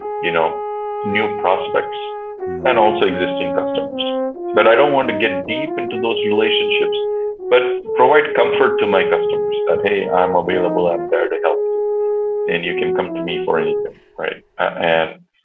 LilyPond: \new Staff \with { instrumentName = "horn" } { \time 4/4 \tempo 4 = 138 gis'1~ | gis'4. fis'8 f'4 cis'4~ | cis'4 c'4 f'4. dis'8 | cis'8 dis'8 f'8 fis'8 gis'2~ |
gis'4 fis'4 a'4 gis'4~ | gis'2. ais'4 | dis'4 f'8 fis'8 gis'2~ | gis'4 fis'4 e'8 fis'8 gis'4 | }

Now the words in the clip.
you know new prospects mm. and also existing customers but I don't want to get deep into those relationships, but provide comfort to my customers that, hey, I'm available, I'm there to help you, and you can come to me for anything, right? Uh, and